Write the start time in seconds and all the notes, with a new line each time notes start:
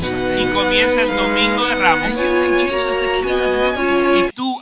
0.00 B2 D#4 B4 F#5
0.53 B3
1.07 G#3 F5
1.60 B3 F#5
2.14 F4 C#5 G#5
2.68 A#3 F#4 A#5
3.23 B3 D#5 G#5
3.74 C#4 F4 C#5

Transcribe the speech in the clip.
Sunday. Y comienza el domingo de Ramos. And you make Jesus the king of your glory. Y tú